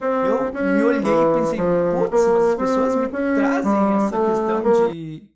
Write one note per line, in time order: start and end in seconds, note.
0.00 0.52 C4
0.53 1.02 C#4
1.02 1.54 E3
1.56 2.08 F3
2.11 2.57 A#3
2.57 3.08 C4
3.12 3.63 C#4
3.63 4.11 G3
4.11 4.62 A3
4.62 4.88 A#3